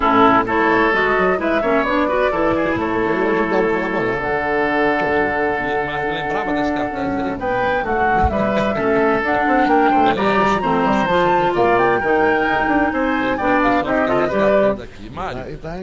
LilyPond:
<<
  \new Staff \with { instrumentName = "flute" } { \time 4/4 \tempo 4 = 130 a'4 cis''4 dis''4 e''4 | d''2 cis''2~ | cis''4 fis''2.~ | fis''1 |
g''4 fis''4 e''2 | fis''4 g''4 ais''2 | a''4 f''8 g''2~ g''8 | gis''4 g''8 f''8 dis''4 d''4 | }
  \new Staff \with { instrumentName = "oboe" } { \time 4/4 e'4 a'2 b'8 cis''8~ | cis''8 b'8 a'8 gis'8 a'2~ | a'1~ | a'1 |
b'4 fis'4 b'4 a'4~ | a'4 ais'8 c''8 d''4 c''4~ | c''4 d''4 ais'2 | c''4 d''4 g'8 a'8 b'4 | }
  \new Staff \with { instrumentName = "clarinet" } { \time 4/4 cis'4 e'4 fis'4 e'8 cis'8 | d'8 fis'8 e'2.~ | e'4 d'2.~ | d'1~ |
d'2. cis'4 | d'2 g'4 c'4 | f'2 dis'2~ | dis'4 d'4 dis'8 f'8 g'4 | }
  \new Staff \with { instrumentName = "bassoon" } { \time 4/4 a,4 a4 gis8 fis8 gis8 ais8 | b4 e4 a2~ | a4 d2.~ | d2 d'4 cis'4 |
b4 a4 g4 a4 | d'8 c'8 ais8 a8 g4 a8 g8 | f4 ais4 dis4 dis'8 d'8 | c'4 b4 c'4 g4 | }
>>